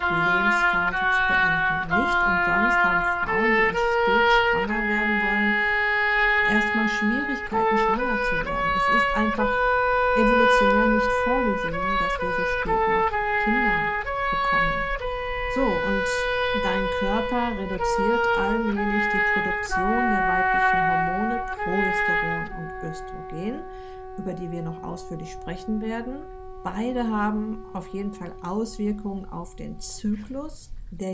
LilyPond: \new Staff \with { instrumentName = "oboe" } { \time 4/4 \tempo 4 = 64 f'4 fis'4 f'4. a'8 | ais'4 gis'2. | a'8 b'8 cis''4 b'2~ | b'8 cis''8 b'8 a'8 gis'4 cis''4 |
b'2. ais'4 | gis'4 fis'2 gis'4 | fis'1~ | fis'1 | }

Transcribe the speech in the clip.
Lebensphase zu beenden. Nicht umsonst haben Frauen, die erst spät schwanger werden wollen, erstmal Schwierigkeiten, schwanger zu werden. Es ist einfach evolutionär nicht vorgesehen, dass wir so spät noch Kinder bekommen. So, und dein Körper reduziert allmählich die Produktion der weiblichen Hormone Progesteron und Östrogen, über die wir noch ausführlich sprechen werden. Beide haben auf jeden Fall Auswirkungen auf den Zyklus, der